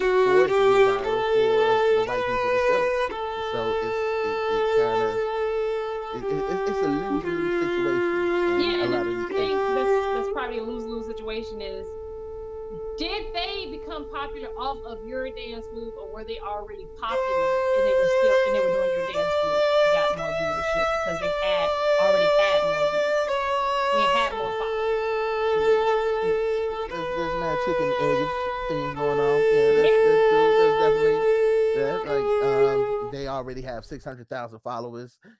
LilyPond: \new Staff \with { instrumentName = "violin" } { \time 4/4 \tempo 4 = 58 fis'8 g'8 a'4 b'4 a'4~ | a'2 g'4 f'4~ | f'4 g'4 a'2~ | a'1~ |
a'8 c''2 d''4 e''8~ | e''8 d''2 cis''4 a'8~ | a'2 b'2 | a'2. gis'4 | }